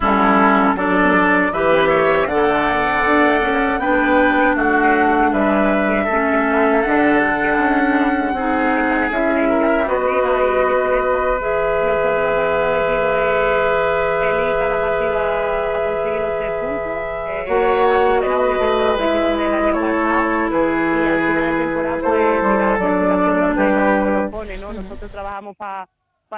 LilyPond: <<
  \new Staff \with { instrumentName = "flute" } { \time 4/4 \tempo 4 = 79 a'4 d''4 e''4 fis''4~ | fis''4 g''4 fis''4 e''4~ | e''4 fis''2. | e''4 dis''2 e''4~ |
e''1~ | e''2. fis''4 | dis''4 e''8 dis''8 cis''4 b'4~ | b'4 c''4 d''4 b'4 | }
  \new Staff \with { instrumentName = "oboe" } { \time 4/4 e'4 a'4 b'8 cis''8 d''4~ | d''4 b'4 fis'4 b'4 | a'2. gis'4~ | gis'8 ais'8 b'2.~ |
b'1~ | b'2. cis''4 | b'2 a'4 gis'4~ | gis'4 a'2 g'4 | }
  \new Staff \with { instrumentName = "clarinet" } { \time 4/4 cis'4 d'4 g'4 a'4~ | a'4 d'2. | cis'4 d'2 dis'4 | e'4 fis'2 gis'4~ |
gis'1~ | gis'2. fis'4~ | fis'4 e'2.~ | e'2 d'2 | }
  \new Staff \with { instrumentName = "bassoon" } { \time 4/4 g4 fis4 e4 d4 | d'8 cis'8 b4 a4 g4 | a4 d4 cis'4 c'4 | cis'4 b2 e4~ |
e1~ | e2. ais4 | b8 a8 gis4 a4 e4~ | e4 a8 g8 fis4 g4 | }
>>